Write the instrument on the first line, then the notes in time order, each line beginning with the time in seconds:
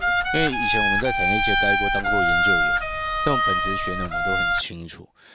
oboe
0.00 F5
0.24 F#5
0.52 G#5
1.04 G5
2.03 F5
2.80 D#5
4.10 F5